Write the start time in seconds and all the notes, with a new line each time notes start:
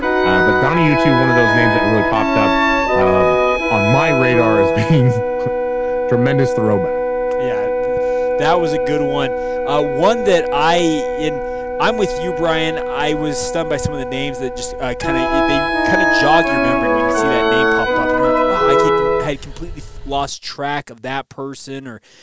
0.00 D#4 F#4 B4 F#5
0.72 E4 G#5
1.44 D#4
2.12 C#4 C#5 A5
2.85 B3 F#4 D#5
3.06 G#5
3.58 E4 B4
4.29 E3
4.99 B3 D#4 F#5
15.00 E4 G#5
15.72 D#4
16.42 C#4 C#5
16.80 B3
17.14 A3 F#5
17.84 B3 B4
17.90 D#4
18.22 E5
18.56 E3 G#4